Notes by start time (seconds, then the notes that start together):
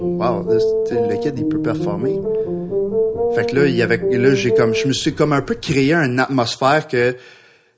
0.00 F3
0.46 A3
0.90 A#3
1.36 D#3
1.78 F3
2.00 G3
2.23 A3
2.45 F3
2.70 G3
2.91 A3
3.15 A#3
3.55 F3
4.00 G3
4.47 A3